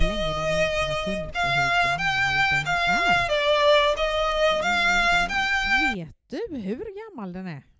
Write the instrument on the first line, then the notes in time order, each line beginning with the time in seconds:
violin
0.00 D#5
1.34 F5
1.98 G5
2.65 F5
3.28 D5
3.96 D#5
4.62 F5
5.28 G5